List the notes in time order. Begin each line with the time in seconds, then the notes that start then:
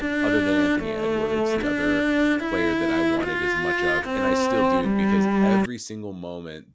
0.00 D4
0.79 A3
1.61 D4
2.40 E4
3.23 F4
4.04 C4
4.84 G3